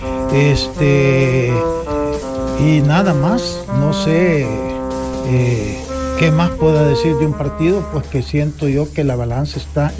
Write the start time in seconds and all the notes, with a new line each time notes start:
0.00 C3
0.74 F3
1.46 E3
1.84 D3
2.19 C3
2.91 F3
3.66 G3
4.39 C3
5.86 C4
6.57 A#3
7.29 G#3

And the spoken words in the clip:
Este, y nada más, no sé eh, qué más pueda decir de un partido, pues que siento yo que la balanza está